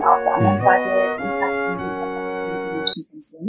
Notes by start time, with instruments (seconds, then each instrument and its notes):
0.00 tuba A#3, trombone F#4, trumpet C#5, horn C#5
0.59 tuba B3, horn B4, trumpet D#5
0.91 horn A#4
1.17 trombone C#4, tuba C#4, horn G#4, trumpet F5
1.78 tuba F#3, horn A#4, trumpet F#5